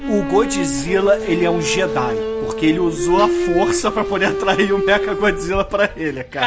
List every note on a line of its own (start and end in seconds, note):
0.00 0.85 C#4
0.86 2.97 A3
2.97 3.81 F4
3.83 5.49 G4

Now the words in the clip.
O Godzilla, ele é um Jedi, porque ele usou a força pra poder atrair o Mecha Godzilla pra ele, cara.